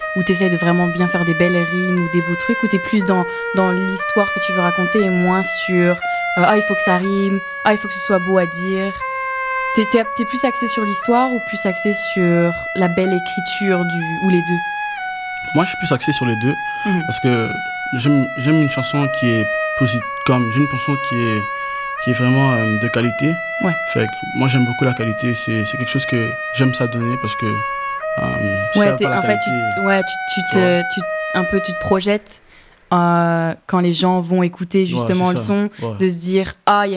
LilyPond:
\new Staff \with { instrumentName = "trumpet" } { \time 4/4 \tempo 4 = 60 dis''4 d''4 c''4 ais'4 | d''4 e''4 f''8 dis''8 cis''4~ | cis''4 c''4 cis''4 e''4~ | e''4 fis''4 gis''4 fis''4 |
gis''4 fis''4 e''4 dis''4 | cis''2 dis''4 e''4 | fis''4 dis''2 cis''4 | dis''4 f''4 fis''4 dis''4 | }